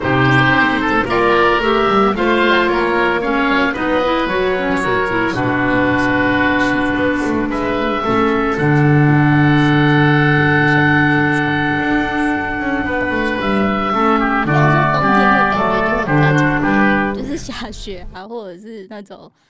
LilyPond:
<<
  \new Staff \with { instrumentName = "oboe" } { \time 4/4 \tempo 4 = 112 c''2 d''4 e''4 | f''4 cis''4 f''4 dis''4 | cis''2 b'2~ | b'2 e''2 |
fis''1~ | fis''1~ | fis''4 e''2 d''4~ | d''2 c''4 b'4 | }
  \new Staff \with { instrumentName = "oboe" } { \time 4/4 g'4. a'8 ais'2 | c''4 ais'4 cis''4 b'4~ | b'4 ais'4 fis'2~ | fis'2 b'4 a'4~ |
a'1~ | a'1 | b'2 a'8 g'8 fis'4 | g'4 a'4 g'8 fis'8 g'4 | }
  \new Staff \with { instrumentName = "clarinet" } { \time 4/4 dis'2 f'4 g'4 | f'2 cis'4 dis'8 e'8 | fis'8 cis'8 fis'8 e'8 d'2~ | d'2. cis'4 |
d'1~ | d'1~ | d'2 cis'4 a4 | b4 a4 d'2 | }
  \new Staff \with { instrumentName = "double bass" } { \time 4/4 c4 c'4 ais4 a8 g8 | a4 ais2 b4 | fis2 b,2~ | b,4 b8 a8 gis4 a4 |
d1~ | d2 d'4. cis'8 | b8 a8 g4 a4 d4 | g4 fis4 d4 g4 | }
>>